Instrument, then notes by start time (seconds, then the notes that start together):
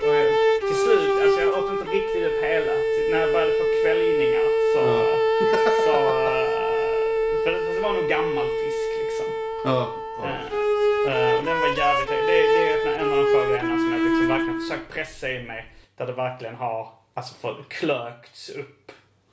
violin
0.00 A4
0.61 G4
1.86 A4
10.49 G#4
11.12 A4
11.44 B4
11.75 C#5
12.06 A4
12.98 G#4
13.61 E4